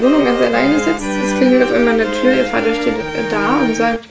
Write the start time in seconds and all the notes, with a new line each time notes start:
0.00 C4 G4 C5 D#5
0.25 A#3
0.51 G#3 G#4 F5
0.98 G3 D4 B4 G5
1.49 C4 D#4 G4
1.76 A#3
1.99 G#3 C5 F5
2.49 A#3 D4 A#4
2.98 D#3 D#4 G5